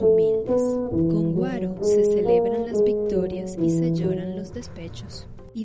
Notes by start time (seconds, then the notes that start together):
0.00 A3
0.47 B3
0.92 E3
1.34 F#3
1.80 G#3
2.25 A#3
2.72 G#3
3.13 F#3
3.57 E3
4.02 F#3